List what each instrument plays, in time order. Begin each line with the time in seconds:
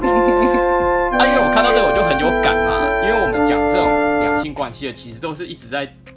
0.00 trombone F4, tuba F4, horn C5, trumpet A5
1.11 tuba B3, horn D5, trumpet G5
1.65 tuba A3
2.21 tuba B3, trombone E4, horn A4
2.79 tuba C#4
3.33 tuba D4, trombone D4, trumpet F5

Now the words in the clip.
啊，因为我看到这个我就很有感嘛，因为我们讲这种两性关系的，其实都是一直在